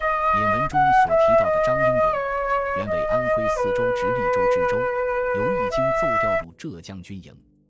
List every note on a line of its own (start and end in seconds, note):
0.00 0.69 D#5
0.71 1.07 F#5
1.08 1.43 E5
1.43 2.13 D#5
2.13 2.84 C#5
2.86 3.56 D#5
3.56 5.70 B4
5.70 6.42 E5